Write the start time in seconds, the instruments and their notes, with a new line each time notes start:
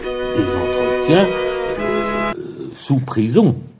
0.00 cello B3, viola F#4, violin B4 D#5
1.17 cello A#3
1.75 cello G#3, viola G#4, violin E5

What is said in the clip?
des entretiens euh, sous prison,